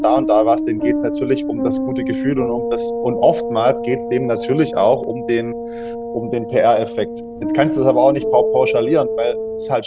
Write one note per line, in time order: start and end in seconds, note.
0.00 0.78 D#4
0.79 1.56 D4
1.56 2.34 C4
2.37 7.40 A#3
7.40 8.18 D#4
8.20 9.74 A3